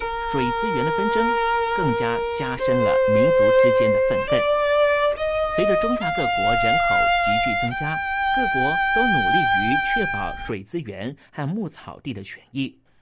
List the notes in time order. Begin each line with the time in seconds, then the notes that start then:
0.00 A#4
2.59 C5
4.27 D5
5.16 D#5
6.00 F5
7.70 G5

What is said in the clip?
水资源的纷争更加加深了民族之间的愤恨。随着中亚各国人口急剧增加，各国都努力于确保水资源和牧草地的权益。